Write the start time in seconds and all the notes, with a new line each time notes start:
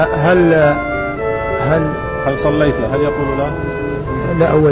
0.00 A3 E4 C#5 A5
0.34 G5
0.59 D4 F4 D5 F5
0.90 G4
1.15 A3 A4 C#5 E5
1.48 G3
1.72 F#3 D5
2.02 C5
2.31 G#3 E4 B4
2.88 A3 A4 C5
3.44 E3 G#4 B4
3.75 D3
4.05 C3 A4 C5
4.37 G4